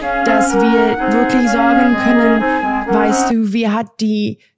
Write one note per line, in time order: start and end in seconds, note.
0.00 0.24 C#4
0.00 0.94 C#4
0.00 0.47 G#4
0.00 0.47 F5
0.25 0.49 C4
0.47 0.98 A#3
0.47 0.96 A#4
0.47 1.42 F#5
0.94 1.43 C4
0.94 1.42 D#4
0.94 3.08 G#4
1.43 1.90 C#4
1.43 1.91 C#4
1.43 1.90 F5
1.91 2.14 G#3
1.91 2.16 C4
1.91 2.37 D#5
2.14 2.37 A#3
2.14 2.37 C#4
2.37 2.62 C4
2.37 2.60 D#4
2.37 2.84 G#5
2.60 2.85 G#3
2.60 2.84 C4
2.85 3.08 A#3
2.85 3.31 C#4
2.85 3.31 F#5
3.08 3.31 C4
3.08 3.31 D#4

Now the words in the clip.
dass wir wirklich sagen können, weißt du, wir hat die